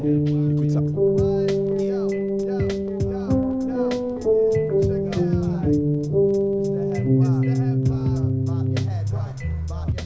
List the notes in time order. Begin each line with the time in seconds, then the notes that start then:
0.00 D3
0.95 G3
3.27 C4
3.74 B3
4.23 A3
4.70 G3
5.14 F3
5.62 D3
6.12 G3
7.03 C3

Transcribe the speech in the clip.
Écoute ça. Yo, yo, yo, yo, yeah. Check it out. It's the head bop. It's the head bop. Bop your head, what? Bop your